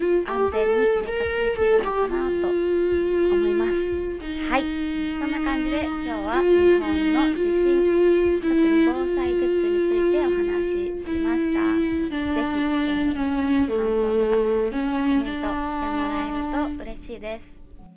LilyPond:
\new Staff \with { instrumentName = "viola" } { \time 4/4 \tempo 4 = 114 f'8 g'8 a'4 ais'4 a'8 g'8 | f'1 | dis'1 | f'4 dis'4 f'2 |
e'4 f'2.~ | f'4 e'2 d'4~ | d'4 cis'4 a2 | cis'4 d'2. | }